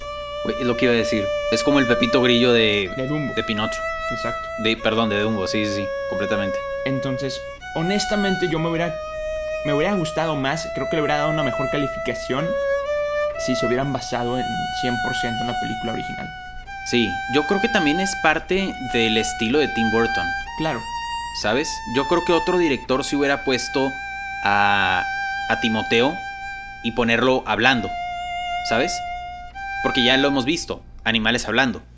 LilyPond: \new Staff \with { instrumentName = "violin" } { \time 4/4 \tempo 4 = 63 d''2. e''4~ | e''4 cis''2. | fis''4 dis''2 e''4~ | e''4 cis''8 d''8 e''8 fis''4.~ |
fis''4. g''2 fis''8~ | fis''8 g''4 ais''4 a''4. | g''1~ | g''4 f''2 g''4 | }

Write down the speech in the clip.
Es lo que iba a decir. Es como el Pepito Grillo de, De Dumbo. de Pinocho. Exacto. De, perdón, de Dumbo, sí, sí, sí, completamente. Entonces, honestamente yo me hubiera, me hubiera gustado más, creo que le hubiera dado una mejor calificación si se hubieran basado en 100% en la película original. Sí, yo creo que también es parte del estilo de Tim Burton, Claro, ¿sabes? Yo creo que otro director se hubiera puesto a, a Timoteo y ponerlo hablando, ¿sabes? Porque ya lo hemos visto, animales hablando.